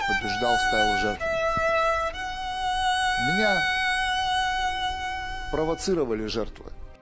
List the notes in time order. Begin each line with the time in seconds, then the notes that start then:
0.00 G5
0.21 F#5
1.19 E5
2.13 F#5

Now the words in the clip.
Побеждал, ставил жертвенник. Меня провоцировали жертвы.